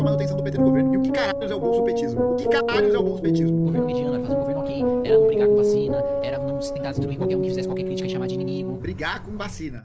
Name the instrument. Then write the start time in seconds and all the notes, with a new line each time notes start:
tuba
0.00 C#4
0.56 C4
1.09 C#4
1.61 A#3
2.16 B3
2.44 A#3
2.71 G#3
2.96 F#3
3.21 E3
3.74 B3
4.27 C#4
4.79 B3
5.07 A3
5.33 G#3
5.88 C#4
6.96 C#3
7.18 F#3